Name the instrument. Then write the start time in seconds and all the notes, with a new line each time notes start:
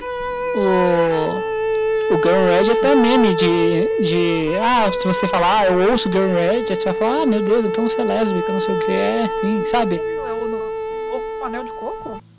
violin
0.00 B4
1.09 A4
4.45 B4
5.58 A4